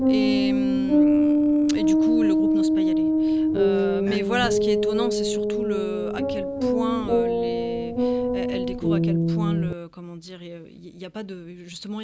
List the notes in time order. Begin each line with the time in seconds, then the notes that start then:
0.00 C4
0.88 D4
1.76 D#4
3.54 G3
4.42 G#3
6.18 C#4
6.60 B3
7.07 A#3
7.95 B3
8.81 E3